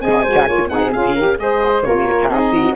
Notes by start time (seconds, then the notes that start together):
0.00 C4 G#4 D#5 G#5
0.22 G#3 F#4 C5
0.46 A#3 F4 C#5
0.68 C4 D#4 G#4 F#5
0.92 C#4 F4 F5
1.14 G4 A#4
1.36 G#3 G#4 C5 D#5
1.82 A#3 F4 A#4 C#5
2.29 C4 D#4 G#4 D#5
2.53 F#4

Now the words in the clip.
contacted my MP, uh, Filomena Tassi,